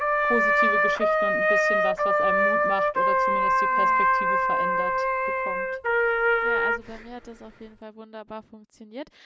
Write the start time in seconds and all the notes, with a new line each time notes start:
0.00 D5
0.99 D#5
1.98 D5
2.94 C5
5.84 A#4